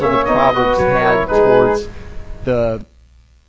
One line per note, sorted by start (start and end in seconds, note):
0.00 0.27 A#3
0.00 0.26 C#4
0.00 0.52 C#5
0.00 0.25 E5
0.25 0.77 B3
0.25 0.38 D#4
0.25 0.76 D#5
0.38 0.51 E4
0.52 1.04 F#4
0.52 1.00 B4
0.77 1.28 F#3
0.77 1.27 C#5
1.00 1.28 E4
1.00 1.26 A#4
1.27 1.81 G#3
1.27 1.80 D#4
1.27 1.81 G#4
1.27 1.78 B4